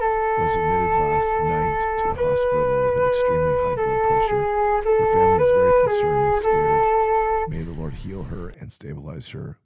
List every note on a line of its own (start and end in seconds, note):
0.00 2.14 A4
2.16 3.76 B4
3.76 4.27 A4
4.27 4.81 G#4
4.84 5.38 A4
5.38 5.86 B4
5.86 6.40 G#4
6.43 7.50 A4